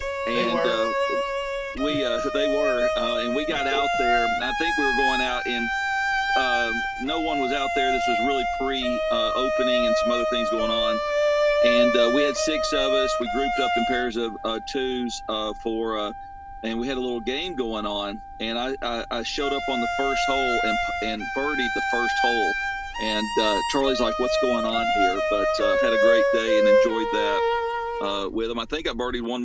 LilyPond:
\new Staff \with { instrumentName = "violin" } { \time 4/4 \tempo 4 = 68 cis''2 dis''2 | f''4 gis''4 g''2 | f''2 dis''2 | d''2 dis''4 f''4 |
g''1~ | g''2 f''2 | g''2 ais''4 dis''4 | f''8 dis''8 cis''4 c''8 ais'4. | }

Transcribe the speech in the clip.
and uh, we they were, and we got out there. I think we were going out and. Um, no one was out there. This was really pre-opening and some other things going on and uh, we had six of us. We grouped up in pairs of uh, twos uh, for, uh, and we had a little game going on. And I, I, I, showed up on the first hole and and birdied the first hole. And uh, Charlie's like, "What's going on here?" But uh, had a great day and enjoyed that with him. I think I birdied one